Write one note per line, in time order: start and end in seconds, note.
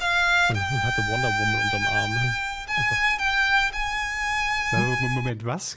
0.00 0.53 F5
0.54 2.66 G5
2.67 3.18 G#5
3.18 3.71 G5
3.72 5.30 G#5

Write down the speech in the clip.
und, und hatte Wonder Woman unterm Arm. Einfach. Moment, was?